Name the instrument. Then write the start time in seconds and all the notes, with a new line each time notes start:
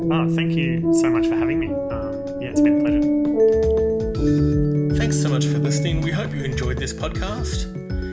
tuba
0.00 E3
0.82 E4
1.66 C#4
2.53 D4
3.34 A3
4.18 D3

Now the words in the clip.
Oh, thank you so much for having me. Um, yeah, it's been a pleasure. Thanks so much for listening. We hope you enjoyed this podcast.